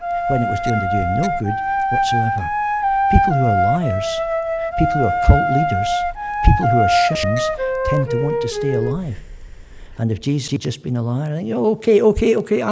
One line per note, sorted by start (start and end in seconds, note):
0.00 1.42 F5
1.43 2.37 G5
2.37 2.83 G#5
2.83 3.30 G5
3.30 3.77 F5
3.79 4.71 E5
4.71 6.12 F5
6.15 6.62 G#5
6.62 7.08 F5
7.08 7.56 D#5
7.57 8.04 C5
8.06 8.51 A#4
8.51 8.98 G#4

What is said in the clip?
when it was doing to do him no good whatsoever. People who are liars, people who are cult leaders, people who are shams tend to want to stay alive. And if Jesus had just been a liar, I think, oh, okay, okay, okay, I